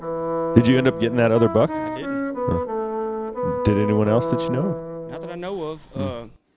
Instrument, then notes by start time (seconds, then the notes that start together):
bassoon
0.00 E3
1.32 E4
1.67 D#4
2.00 C#4
2.33 B3
2.66 A3
3.33 B3
4.03 E3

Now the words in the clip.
Did you end up getting that other buck? I didn't. Did anyone else that you know? of? Not that I know of. Hmm. Uh,